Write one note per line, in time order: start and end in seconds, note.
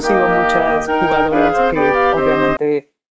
0.00 0.65 D#3
0.00 0.85 A#3
0.00 0.88 G4
0.00 0.86 D#5
0.66 0.87 D#2
0.85 1.30 D#4
0.85 1.28 A#4
0.85 1.31 A#4
0.85 1.29 G5
1.29 1.52 D4
1.29 1.74 G#4
1.29 1.51 B4
1.29 1.72 F5
1.51 1.73 C4
1.51 1.73 C5
1.73 2.14 B3
1.73 2.57 G4
1.73 2.16 D5
1.73 1.94 G5
1.94 2.15 F5
2.14 2.57 C4
2.14 2.57 C5
2.14 2.57 D#5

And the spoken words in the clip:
Sigo muchas jugadoras que obviamente